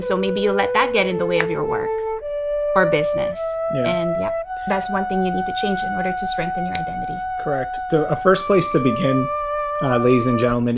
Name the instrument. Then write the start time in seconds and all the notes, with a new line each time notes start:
flute
0.00 B4
1.09 A4
2.20 D5
3.31 E5
4.42 F#5
8.31 D5